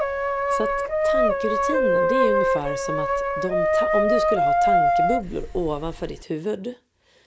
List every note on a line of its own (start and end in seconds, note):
0.00 0.87 C#5
0.89 1.29 D#5
1.29 1.73 C#5
1.73 2.60 C5
2.62 3.49 C#5
3.49 4.35 D#5
4.35 5.22 F5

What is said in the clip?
Så att tankerutinen det är ungefär som att de, om du skulle ha tankebubblor ovanför ditt huvud